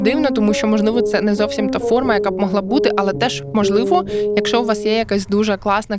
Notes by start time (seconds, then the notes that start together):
0.00 C4
0.46 C#4
0.92 G#3
1.37 C#4
1.56 C4
1.80 A#3
2.03 G#3
2.24 F#3
2.68 G#3
3.12 C#3
3.60 G3
4.07 G#3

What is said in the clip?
дивно, тому що можливо це не зовсім та форма, яка б могла бути, але теж можливо, якщо у вас є якась дуже класна